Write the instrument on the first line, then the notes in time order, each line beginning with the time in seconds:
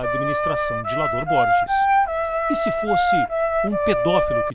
flute
0.02 D5
0.83 E5
1.25 F5
1.67 G5
2.06 E5
2.86 F5
3.28 E5
3.71 D5